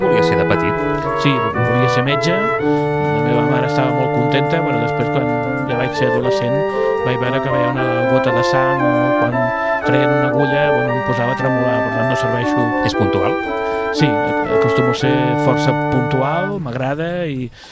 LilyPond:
<<
  \new Staff \with { instrumentName = "trumpet" } { \time 4/4 \tempo 4 = 116 b'2 cis''4 d''4 | e''4 fis''2 f''4~ | f''2. g''8 a''8 | ais''2. g''4 |
a''4 g''4 a''4 fis''4 | g''4 ais''4 a''2~ | a''4 g''2 fis''4 | e''4 fis''2. | }
  \new Staff \with { instrumentName = "horn" } { \time 4/4 gis'2 ais'4 b'4 | a'1~ | a'2. ais'8 c''8 | d''4 c''8 ais'8 e''8 d''8 c''4~ |
c''4 d''4 e''4 d''4~ | d''2 dis''4 e''4 | d''8 c''8 b'4 a'2~ | a'1 | }
  \new Staff \with { instrumentName = "trombone" } { \time 4/4 b4 e'2 fis'4 | e'4 d'2.~ | d'1 | g'2~ g'8 f'8 g'8 e'8 |
f'2 e'4 a'4 | d'4 g'2. | fis'4 g'4 e'4 d'4 | cis'4 d'2. | }
  \new Staff \with { instrumentName = "tuba" } { \time 4/4 e4. d8 cis4 b,4 | cis4 d2.~ | d2 d'8 c'8 ais8 a8 | g4 a8 ais8 c'8 d'8 e'8 c'8 |
f'4 d'4 cis'4 d'4 | ais8 a8 g4 c'4 cis'4 | d'4 e'4 cis'4 d'4 | a4 d2. | }
>>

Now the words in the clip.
volia ser de petit? Sí, volia ser metge, la meva mare estava molt contenta, però després quan ja vaig ser adolescent vaig veure que veia una gota de sang o quan treien una agulla bueno, em posava a tremolar, per tant no serveixo. És puntual? Sí, acostumo a ser força puntual, m'agrada i,